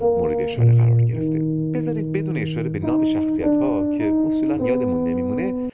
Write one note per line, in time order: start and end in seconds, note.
0.00 0.57 A#3
0.57 1.13 A#2
1.13 2.83 D#3
2.83 3.40 D#4
3.42 3.99 D4
3.99 4.56 D#4
4.59 5.70 B3